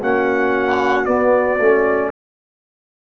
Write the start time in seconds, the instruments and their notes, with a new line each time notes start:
0.00 tuba A#3, trombone C#4, horn F#4, trumpet F#5
1.05 trombone B3, tuba B3, trumpet D5
1.59 tuba A3, trombone C#4